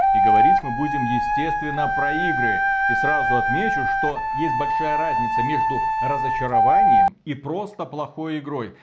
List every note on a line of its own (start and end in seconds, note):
0.00 0.59 G5
0.63 1.75 G#5
1.75 4.11 G5
4.14 6.49 A5
6.51 7.08 G5